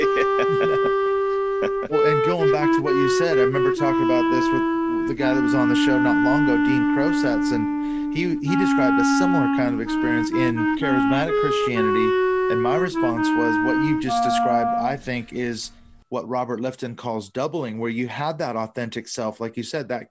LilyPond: \new Staff \with { instrumentName = "clarinet" } { \time 4/4 \tempo 4 = 128 g'1 | a'4 g'8 e'8 fis'4 g'8 fis'8 | e'2. d'4~ | d'1~ |
d'2 cis'2~ | cis'4 dis'4 e'8 dis'8 cis'4 | gis'4 fis'2~ fis'8 e'8 | dis'2 ais2 | }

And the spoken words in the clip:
No well, and going back to what you said, I remember talking about this with the guy that was on the show not long ago, Dean Crosatz, and he he described a similar kind of experience in charismatic Christianity. And my response was, what you've just described, I think, is what Robert Lifton calls doubling, where you had that authentic self, like you said, that